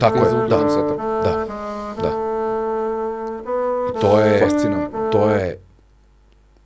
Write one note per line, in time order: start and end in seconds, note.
0.03 0.49 A3
0.49 0.97 D3
0.97 1.46 A3
1.47 1.95 G#3
1.95 3.43 A3
3.44 3.93 B3
3.93 4.39 A3
4.39 4.89 D4
4.92 5.40 A3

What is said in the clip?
tako je, u drugom da. setupu. Da, da. I to je, Fascinantno. to je